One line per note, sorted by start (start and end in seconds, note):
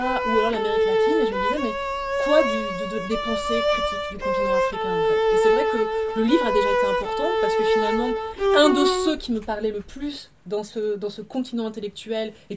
0.00 0.52 B4
0.54 1.32 A4
1.32 1.56 B4
1.56 3.10 C#5
3.10 4.14 D5
4.20 4.72 C5
4.72 6.27 A4
6.27 7.03 B4
7.03 8.34 A4
8.38 8.63 G4
8.63 9.15 F#4